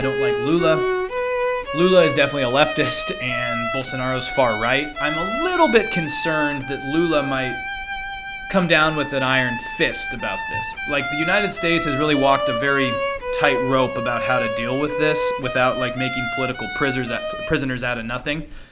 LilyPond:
\new Staff \with { instrumentName = "violin" } { \time 4/4 \tempo 4 = 109 gis'4 fis'4 b'4 cis''4 | dis''2 e''4 fis''4~ | fis''4 e''4 fis''8 g''8 a''4 | g''1 |
a''2 g''8 a''4 g''8 | f''4 e''4 d''4 cis''4 | b'4 cis''2 b'4 | dis''4 f''4 fis''4 dis''4 | }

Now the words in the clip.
don't like Lula. Lula is definitely a leftist and Bolsonaro's far right. I'm a little bit concerned that Lula might come down with an iron fist about this. Like the United States has really walked a very tight rope about how to deal with this without like making political prisoners prisoners out of nothing.